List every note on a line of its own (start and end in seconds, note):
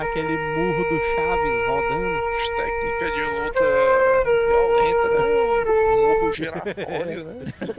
0.00 3.53 A#4
3.54 4.24 C5
4.24 5.64 A#4
5.64 6.35 A4